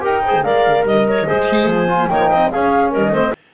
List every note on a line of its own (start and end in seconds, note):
0.00 0.44 D#4
0.00 0.21 G4
0.00 0.22 A#4
0.00 0.43 G5
0.25 0.44 G#4
0.25 0.44 C5
0.43 0.82 G#3
0.43 1.27 A#4
0.43 0.85 D5
0.43 0.84 F5
0.82 1.24 G3
0.82 1.69 D#5
0.82 1.07 D#5
1.08 1.27 C#5
1.27 1.65 G#3
1.27 1.88 G#4
1.27 2.10 C5
1.65 2.07 F3
1.65 2.08 G#5
1.88 2.09 F4
2.08 2.31 A#3
2.08 2.51 D#4
2.08 2.30 C#5
2.08 2.49 G5
2.30 2.53 C4
2.30 2.50 D#5
2.50 2.94 C#4
2.50 3.13 C#4
2.50 2.90 G#4
2.50 2.92 F5
2.90 3.10 G3
2.90 3.11 A#4
2.90 3.34 D#5
3.10 3.31 A3
3.10 3.33 C4
3.10 3.32 C5